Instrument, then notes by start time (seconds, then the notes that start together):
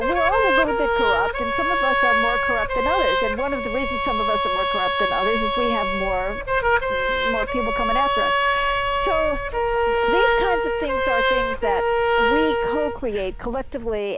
oboe
0.00 C5
0.14 C#5
0.31 C5
0.67 A#4
1.33 C#5
2.68 C5
3.37 C#5
6.46 C5
6.62 A#4
6.81 C5
7.46 C#5
9.52 A#4
10.87 C5
11.61 A#4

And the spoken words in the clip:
we're all a little bit corrupt, and some of us are more corrupt than others. And one of the reasons some of us are more corrupt than others is we have more more people coming after us. So these kinds of things are things that we co-create collectively